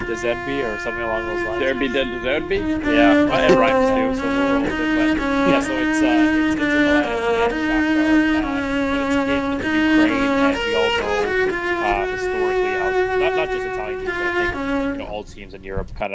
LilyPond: \new Staff \with { instrumentName = "cello" } { \time 4/4 \tempo 4 = 128 f'1~ | f'4. dis'8 d'4 c'4~ | c'4 cis'4 dis'4 cis'4 | dis'2 d'4 ais4 |
dis'2 cis'2~ | cis'8 dis'4 cis'4 ais'4 gis'8 | fis'8 f'4 fis'2~ fis'8~ | fis'2 f'4 cis'4 | }